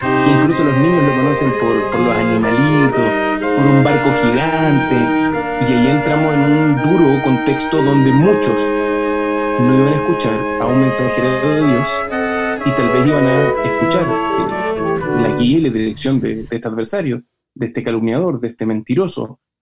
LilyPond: <<
  \new Staff \with { instrumentName = "trumpet" } { \time 4/4 \tempo 4 = 124 c''4 dis''2. | f''4 d''4 dis''4 f''4~ | f''4 g''2 f''4~ | f''2 g''2 |
ais''4 gis''2.~ | gis''2 dis''2 | e''4 fis''4 e''4 dis''4 | e''4 cis''4 d''8 cis''8 b'4 | }
  \new Staff \with { instrumentName = "saxophone" } { \time 4/4 g'4 c''2.~ | c''4 ais'2 c''4 | ais'1~ | ais'1~ |
ais'4 c''2.~ | c''1 | cis''4 dis''4 cis''4 b'4~ | b'4 a'4. g'8 fis'4 | }
  \new Staff \with { instrumentName = "cello" } { \time 4/4 dis'4 g'2 gis'4~ | gis'4 f'4 dis'2 | d'4 dis'2 d'4~ | d'2 dis'2~ |
dis'1~ | dis'2 gis'2~ | gis'4 a'4 gis'4 fis'4 | e'2 a4 d'4 | }
  \new Staff \with { instrumentName = "tuba" } { \time 4/4 c4 c'8 cis'8 c'8 ais8 gis8 g8 | f4 ais8 gis8 g4 gis4 | ais4 dis8 f8 g8 dis8 ais4~ | ais2 dis'2 |
g4 gis2.~ | gis1 | cis'4 c'4 cis'8 b4 a8 | gis8 e8 a8 g8 fis8 e8 d4 | }
>>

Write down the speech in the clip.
que incluso los niños lo conocen por, por los animalitos, por un barco gigante, y ahí entramos en un duro contexto donde muchos no iban a escuchar a un mensajero de Dios y tal vez iban a escuchar eh, la guía y la dirección de, este adversario, de este calumniador, de este mentiroso,